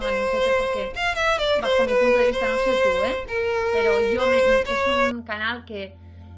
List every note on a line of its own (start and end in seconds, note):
0.00 0.93 C5
0.95 1.15 F5
1.15 1.38 E5
1.38 1.61 D5
1.63 1.87 C5
1.87 2.32 B4
2.32 3.25 C5
3.28 4.17 A#4
4.17 4.64 C5
4.65 5.11 C#5